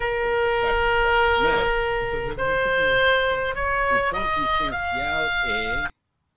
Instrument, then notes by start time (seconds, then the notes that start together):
oboe
0.00 A#4
2.37 C5
3.55 C#5
4.13 D#5
4.71 F5